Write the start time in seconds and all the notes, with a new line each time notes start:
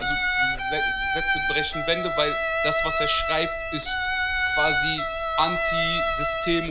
0.00 F#5
0.58 G5
1.72 E5
3.85 F#5
4.97 E5